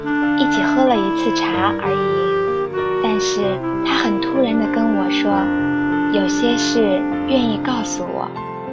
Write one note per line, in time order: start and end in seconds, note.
0.03 0.90 D4
0.90 1.80 E4
1.82 2.69 G4
2.69 3.58 F#4
3.58 4.45 E4
4.45 8.04 D4